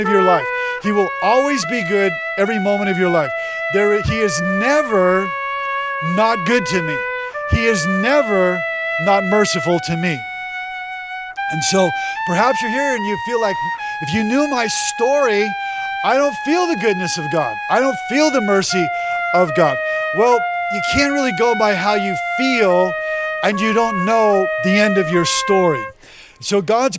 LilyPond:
\new Staff \with { instrumentName = "trumpet" } { \time 4/4 \tempo 4 = 74 a'8 b'8 cis''4 e''4 fis''4 | e''4 d''4 cis''2 | b'4 d''4 e''2 | fis''2 g''4 a''4 |
ais''4 gis''2 g''4 | gis''2 fis''4 f''4 | dis''4 f''4 fis''4 f''4 | dis''4 cis''4 dis''4 c''4 | }